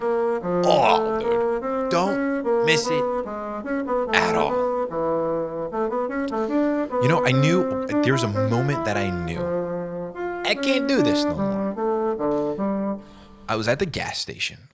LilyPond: \new Staff \with { instrumentName = "bassoon" } { \time 4/4 \tempo 4 = 148 ais4 f4 a4 ais4 | c'4 cis'4 ais4 b4 | gis4 cis'8 b8 a4 b4 | e2 a8 b8 cis'8 a8 |
d'4 b4 c'4. d'8 | e'8 c'8 f'8 e'8 f'4 f4~ | f4 f'4 cis'4 d'4 | g4 a4 d4 g4 | }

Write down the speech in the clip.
all, dude. Don't miss it at all. You know, I knew there's a moment that I knew I can't do this no more. I was at the gas station.